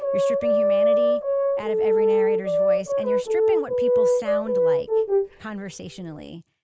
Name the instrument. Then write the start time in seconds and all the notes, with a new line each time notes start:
horn
0.00 C#5
0.40 D5
1.21 C#5
1.62 A4
2.43 D5
2.86 C#5
3.03 B4
3.26 A4
3.67 B4
4.24 D5
4.45 B4
4.88 A4
5.07 G4